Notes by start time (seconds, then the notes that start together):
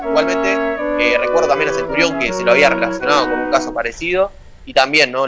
0.00 A#3 C#4 C#5 E5
0.76 B3 D4 D5
1.13 F#4 B4
1.49 E3 G4 C#5
1.88 C#4 A#4 D5
2.09 G#4 E5
2.25 F#3 F#4 A#4 C#5
2.62 E4
2.99 B2 D#4 F#4 B4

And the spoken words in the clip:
Igualmente, eh, recuerdo también a Centurión que se lo había relacionado con un caso parecido y también, ¿no?